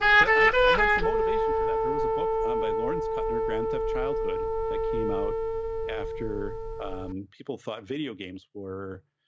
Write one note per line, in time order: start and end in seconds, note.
0.00 0.26 G#4
0.26 0.51 A4
0.52 0.77 B4
0.77 1.02 G#4
1.02 7.12 A4